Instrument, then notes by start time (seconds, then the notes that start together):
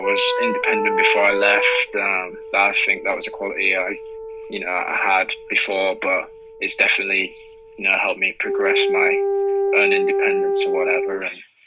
horn
0.01 B4
0.63 A4
1.26 B4
1.86 A4
8.43 G4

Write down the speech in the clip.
was independent before I left. Um, I think that was a quality I, you know, I had before, but it's definitely, you know, helped me progress my own independence or whatever. And,